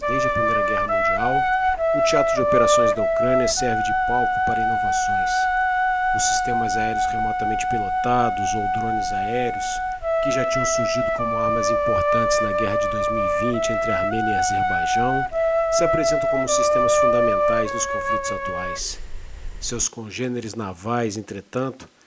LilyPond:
\new Staff \with { instrumentName = "flute" } { \time 4/4 \tempo 4 = 102 d''4. e''8 fis''4 e''4 | d''4 e''4 fis''2~ | fis''1~ | fis''1~ |
fis''4 e''2 d''4~ | d''2. e''4 | fis''2 e''2 | d''2 cis''2 | }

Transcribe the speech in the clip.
desde a Primeira Guerra Mundial, o Teatro de Operações da Ucrânia serve de palco para inovações. Os sistemas aéreos remotamente pilotados ou drones aéreos que já tinham surgido como armas importantes na guerra de 2020 entre Armênia e Azerbaijão, se apresentam como sistemas fundamentais nos conflitos atuais. Seus congêneres navais, entretanto,